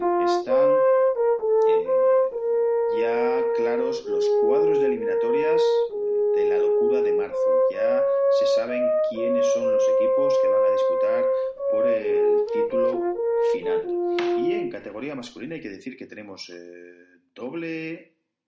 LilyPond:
\new Staff \with { instrumentName = "horn" } { \time 4/4 \tempo 4 = 130 f'4 c''4. ais'8 a'4 | c''4 ais'2.~ | ais'8. gis'2 ais'4~ ais'16~ | ais'8. gis'2. c''16~ |
c''8. cis''2 dis''4 cis''16~ | cis''8. c''2.~ c''16~ | c''4 cis''4 gis'4 ais'8 c''8 | f'8 ais'4 a'8 f'2 | }